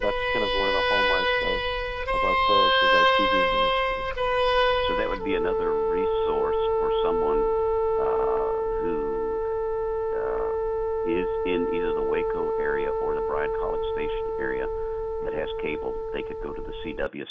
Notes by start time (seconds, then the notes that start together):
0.00 B4
2.06 C5
4.16 B4
5.19 A4